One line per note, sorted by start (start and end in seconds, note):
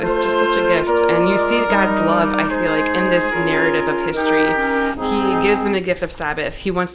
0.00 0.82 A3
0.00 1.66 F4
0.00 0.84 C5
0.00 0.85 C5
0.85 1.24 A#3
0.85 2.48 A#4
0.85 1.68 D5
1.24 1.65 G#3
1.67 2.49 G3
1.67 3.32 D#4
1.67 2.09 D#5
2.09 2.49 D5
2.48 3.32 G#3
2.48 4.12 G#4
2.48 3.31 C5
3.31 4.11 C#3
3.31 4.14 F4
3.31 4.95 A#4
4.11 4.94 D#3
4.11 4.55 D#4
4.11 4.96 G4
4.55 4.96 C#4
4.95 5.77 G#2
4.95 5.79 C4
4.95 5.78 D#4
4.95 5.79 G#4